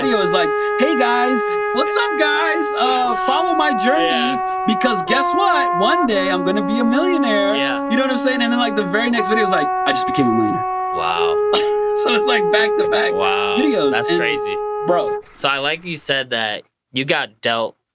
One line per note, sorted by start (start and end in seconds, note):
0.00 3.05 G#4
3.06 5.07 F#4
5.07 6.08 F4
6.09 9.14 C#4
9.16 11.15 F#4
11.15 15.22 G#4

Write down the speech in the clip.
video is like, "Hey guys, what's up, guys? Uh, follow my journey Yeah. because guess what? One day I'm gonna be a millionaire. Yeah. you know what I'm saying? And then like the very next video is like, I just became a millionaire. Wow. So it's like back to back Wow. videos. That's And, crazy. bro. So I like you said that you got dealt